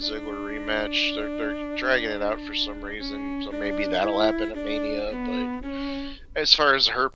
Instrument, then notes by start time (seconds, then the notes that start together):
viola
0.00 D4
2.98 C#4
3.51 D4
4.01 E4
4.54 D4
5.11 B3
5.62 C#4